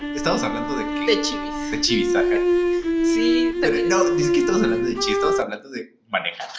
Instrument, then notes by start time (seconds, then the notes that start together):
viola
0.00 D4
1.87 F4
2.83 E4
3.53 F4
4.96 G4